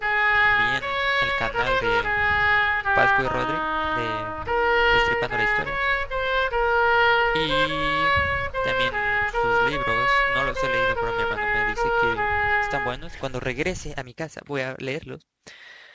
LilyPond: \new Staff \with { instrumentName = "oboe" } { \time 4/4 \tempo 4 = 148 gis'2 cis''4.~ cis''16 ais'16 | c''8 ais'8 gis'2 g'4 | dis'2. ais'4~ | ais'4 gis'4 cis''4 c''4 |
ais'2~ ais'8 c''8 cis''4~ | cis''4 c''4 gis'4 ais'4 | cis''2 c''4 ais'4 | gis'4 ais'4 gis'2 | }